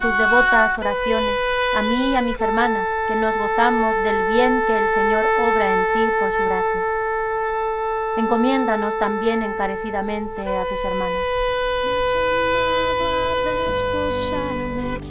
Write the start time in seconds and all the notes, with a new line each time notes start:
0.00 F#4
0.81 B4
2.39 A4
10.45 B4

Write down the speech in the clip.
tus devotas oraciones, a mí y a mis hermanas, que nos gozamos del bien que el Señor obra en ti por su gracia. Encomiéndanos también encarecidamente a tus hermanas. Me has llamado a desposarme